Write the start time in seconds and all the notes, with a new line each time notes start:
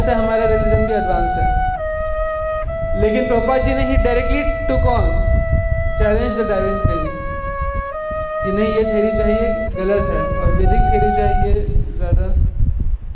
0.00 E5
0.88 F#5
1.76 D#5
2.66 E5
6.16 D#5
7.04 C#5
7.91 D#5
8.81 E5
9.73 C#5
10.60 F#5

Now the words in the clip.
से हमारा रिलीजन भी एडवांस्ड है। लेकिन प्रभुपाद जी ने ही directly took on challenge the Darwin theory कि नहीं, ये थ्योरी जो है ये गलत है और वैदिक थ्योरी जो है ये ज़्यादा